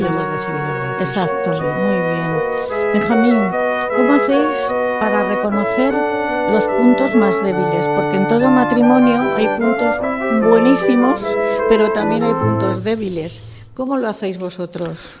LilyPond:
<<
  \new Staff \with { instrumentName = "trumpet" } { \time 4/4 \tempo 4 = 150 cis''1 | dis''2~ dis''8. e''4 fis''16~ | fis''16 e''8 dis''4 e''4 cis''4 dis''16~ | dis''4.~ dis''16 e''4 fis''4~ fis''16~ |
fis''8. e''2 fis''4~ fis''16~ | fis''4 a''4 g''2 | f''4 e''4 d''2 | e''4 c''4 b'8 a'4. | }
  \new Staff \with { instrumentName = "horn" } { \time 4/4 ais'2. cis''4 | b'2.~ b'8. cis''16~ | cis''8. b'2 cis''4 b'16~ | b'4.~ b'16 a'2 b'16~ |
b'4.~ b'16 a'2~ a'16~ | a'4 d''2 b'4 | e''8 d''4 c''4. b'8 a'8 | b'4. a'8 gis'4 e'4 | }
  \new Staff \with { instrumentName = "trombone" } { \time 4/4 fis'1~ | fis'2~ fis'8. gis'4 fis'16~ | fis'4.~ fis'16 gis'4 fis'4~ fis'16~ | fis'4.~ fis'16 e'4 d'4~ d'16~ |
d'4.~ d'16 cis'4 d'4~ d'16~ | d'4 f'4 d'8 f'8 e'8 d'8 | c'8 d'8 e'8 g'8 a'4 g'8 f'8 | e'2 d'8 c'4. | }
  \new Staff \with { instrumentName = "tuba" } { \time 4/4 fis2. ais4 | b4.~ b16 ais4 gis4 ais16~ | ais8. b4 gis4 ais4 b16~ | b4.~ b16 cis'4 d'8 cis'8 b16~ |
b16 a8 g4 a4 d4~ d16~ | d4 d'4 b4 g4 | a8 b8 c'4 f4 g4 | gis4 a4 e4 a,4 | }
>>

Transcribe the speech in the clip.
lo hemos recibido gratis. Exacto, Sí. muy bien. Benjamín, ¿cómo hacéis para reconocer los puntos más débiles? Porque en todo matrimonio hay puntos buenísimos, pero también hay puntos débiles. ¿Cómo lo hacéis vosotros?